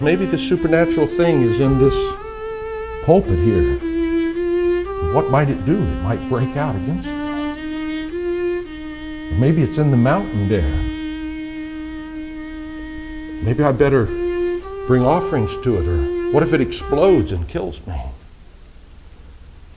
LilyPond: \new Staff \with { instrumentName = "viola" } { \time 4/4 \tempo 4 = 111 c'4 e'4 f'4 g'4 | a'2 f'4 e'4 | f'4 g'4 c'2~ | c'4 d'4 dis'4 f'4 |
dis'1~ | dis'1~ | dis'2 f'4 g'4~ | g'4 f'2 g'8 dis'8 | }